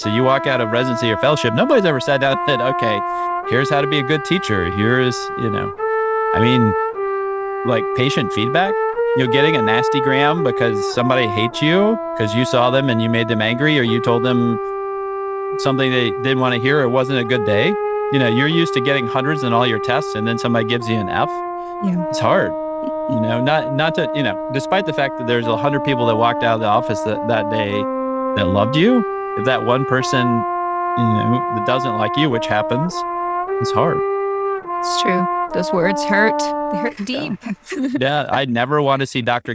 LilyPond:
\new Staff \with { instrumentName = "trombone" } { \time 4/4 \tempo 4 = 52 e'2 f'4 g'4~ | g'4 a'4 g'4. a'16 ais'16 | a'4 g'8 f'8 e'2 | g'2. gis'4 |
g'2 f'4 dis'4~ | dis'2 d'4 dis'8 d'8 | c'4 g'4 f'2 | dis'8 f'8 g'4 f'8. dis'16 d'4 | }